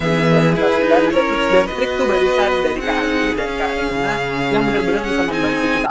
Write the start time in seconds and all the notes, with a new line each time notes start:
0.00 E3 B3 G#4 E5
0.55 E4 B4
0.81 D#4
1.11 C#4 A#4 C#5
1.66 B3 B4 D#5
1.72 F#4
2.76 C4 G#4 F#5
2.82 D#4
3.36 C#4 F5
3.91 C#3
4.77 C#4
5.03 F#5
5.29 C4 D#4 G#5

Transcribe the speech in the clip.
diimplementasikan. Ada tips dan trik tuh barusan dari kak Anggi dan kak Reina yang benar-benar bisa membantu kita.